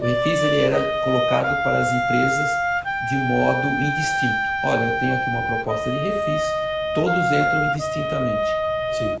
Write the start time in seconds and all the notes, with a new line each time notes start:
0.00 D5
0.71 D#5
1.41 F5
2.83 G5
5.66 D#5
7.05 F5
7.78 D#5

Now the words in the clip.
O refis ele era colocado para as empresas de modo indistinto. Olha, eu tenho aqui uma proposta de refis, todos entram indistintamente. Sim.